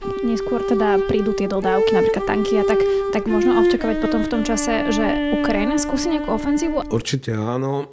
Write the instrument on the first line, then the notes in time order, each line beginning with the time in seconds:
viola
0.01 G4
1.62 A4
2.17 G4
3.28 F4
3.79 D#4
4.31 D4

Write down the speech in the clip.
neskôr teda prídu tie dodávky, napríklad tanky a tak, tak možno očakávať potom v tom čase, že Ukrajina skúsi nejakú ofenzívu? Určite áno.